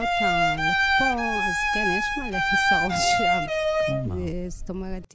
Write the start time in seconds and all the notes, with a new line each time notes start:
0.00 F5
0.57 G5
1.17 G#5
2.31 G5
2.89 F5
3.47 D#5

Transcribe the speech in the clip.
אותה לפה, אז כן, יש מלא חיסרון שם. כמו מה? אה, זאת אומרת,